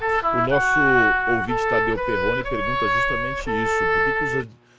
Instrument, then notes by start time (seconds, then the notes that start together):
oboe
0.00 A4
0.22 E4
0.50 F#4
1.48 A4
1.96 B4
2.44 C#5
3.46 A4